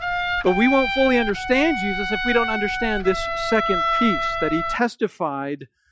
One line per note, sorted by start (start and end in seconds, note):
0.00 0.43 F5
0.45 1.32 G5
1.33 3.04 F#5
3.04 4.78 E5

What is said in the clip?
But we won't fully understand Jesus if we don't understand this second piece that he testified